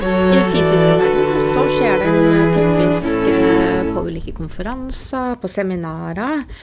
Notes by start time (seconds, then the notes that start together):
0.00 F#3 F#4 A4 C#5
0.50 E3 D5
1.02 D3 B4
2.02 E3 E4 G#4
2.54 D4
3.00 A2 C#4 E4 A4